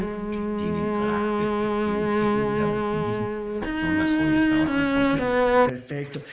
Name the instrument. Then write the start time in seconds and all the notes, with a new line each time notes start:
cello
0.00 G#3
3.64 D#4
4.66 C#4
5.18 B3